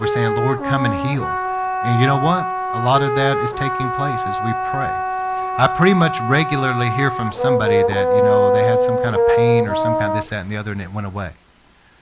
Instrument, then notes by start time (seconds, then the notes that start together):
trombone
0.00 G#4
0.59 C#4
1.18 F#4
2.93 G#4
3.52 F#4
7.36 B3
7.61 A#3
7.92 B3
9.10 A#3
9.67 D#4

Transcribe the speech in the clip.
We're saying, Lord, come and heal. And you know what? A lot of that is taking place as we pray. I pretty much regularly hear from somebody that, you know, they had some kind of pain or some kind of this, that, and the other, and it went away.